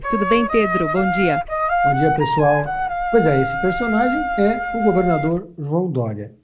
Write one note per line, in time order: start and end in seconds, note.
0.03 0.49 C#5
0.49 0.95 D#5
0.95 1.43 F5
1.48 1.69 D#5
1.69 1.93 F5
1.93 2.17 F#5
2.19 2.38 A#5
2.38 2.63 G#5
2.65 2.88 F#5
2.88 5.30 F5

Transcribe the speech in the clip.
Tudo bem, Pedro? Bom dia. Bom dia, pessoal. Pois é, esse personagem é o governador João Dória.